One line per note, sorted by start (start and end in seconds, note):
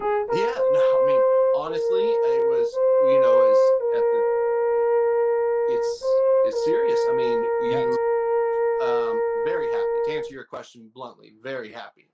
0.00 0.27 G#4
0.28 0.55 A#4
0.56 1.65 C5
1.66 2.72 A#4
2.72 3.80 C5
3.80 5.98 A#4
6.01 6.52 C5
6.52 10.34 A#4